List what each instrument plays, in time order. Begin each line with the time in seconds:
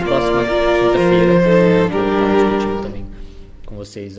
0.00 cello A#3, viola A#3, violin F4 D5
0.46 viola F4, violin A#4
0.95 cello F3, violin C5
1.44 viola D#4, violin A4
1.87 cello G3, viola D4, violin G4 A#4